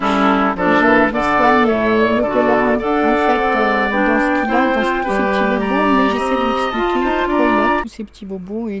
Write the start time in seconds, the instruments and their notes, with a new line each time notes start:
0.00 bassoon G3, clarinet C#4, oboe E4, flute A4
0.55 bassoon F3, clarinet D4, oboe A4, flute D5
0.82 bassoon E3, flute E5
1.11 bassoon D3, clarinet A4, oboe D5, flute F#5
1.66 bassoon A2, oboe C#5, flute E5
1.97 flute D5
2.21 bassoon D3, oboe A4
2.27 clarinet F#4
2.78 bassoon D4, clarinet A4, oboe D5, flute F#5
3.36 bassoon C4
3.89 bassoon B3, clarinet D4, flute G5
4.46 bassoon C4, clarinet E4, oboe C5
4.77 clarinet F4
5.03 bassoon G3, clarinet G4, oboe B4
5.59 oboe D5, flute A#5
6.14 bassoon C4, oboe D#5
6.71 bassoon F4, clarinet F4, flute A5
7.00 bassoon D#4, oboe C5
7.26 bassoon D4, oboe D5, flute A#5